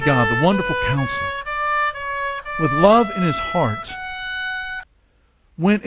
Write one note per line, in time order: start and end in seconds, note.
0.00 0.48 A4
0.50 0.96 B4
0.96 1.45 C#5
1.45 1.93 D5
1.93 2.41 C#5
2.45 2.89 D5
2.89 3.86 E5
3.88 4.83 F#5